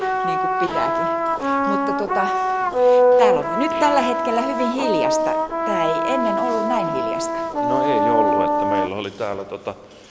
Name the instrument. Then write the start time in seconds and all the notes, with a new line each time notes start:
trombone
0.00 F#4
0.70 E4
1.38 C#4
2.08 F#4
2.71 B3
3.40 E4
4.81 D#4
5.49 E4
7.53 D4